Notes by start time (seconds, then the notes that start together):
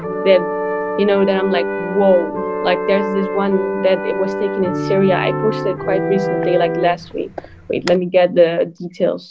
0.00 F#3 D4 A4 D5
1.15 G3 G4 B4
2.31 F#3 A4 C5
3.47 G3 G4 B4
4.63 D3 F#4 A4
5.20 C4
5.76 E3 B3 E4 G4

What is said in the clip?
that, you know, that I'm like, whoa. Like there's this one that it was taken in Syria. I posted it quite recently, like last week. Wait, let me get the details.